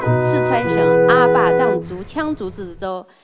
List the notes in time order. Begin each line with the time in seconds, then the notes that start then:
0.00 B2 D#4 F#4 B4
0.61 E3 B3 G#4